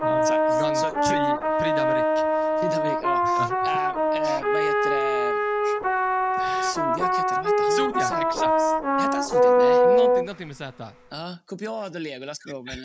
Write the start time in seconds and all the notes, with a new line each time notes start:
0.00 D#4
0.94 D4
1.41 D#4
3.03 F4
3.50 F#4
3.94 D#4
4.41 G#4
5.83 F#4
6.75 E4
7.00 F#4
7.44 G#4
7.93 F#4
8.11 E4
8.38 D#4
8.82 C#4
9.32 B3